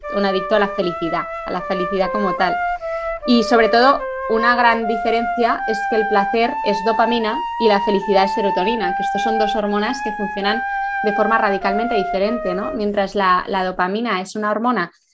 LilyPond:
\new Staff \with { instrumentName = "flute" } { \time 4/4 \tempo 4 = 150 d''2 e''2 | d''4 c''4 f''4 e''4 | d''2 c''2 | f''2 g''2 |
a''2 ais''2 | a''2 g''2 | gis''2 g''2~ | g''4 f''4. dis''4. | }